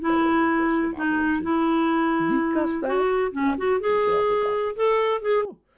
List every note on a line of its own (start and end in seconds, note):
0.00 0.95 E4
0.95 1.42 D#4
1.42 2.85 E4
2.85 3.32 F#4
3.32 3.55 C#4
3.57 3.80 F#4
3.80 4.75 G#4
4.76 5.21 A4
5.21 5.45 G#4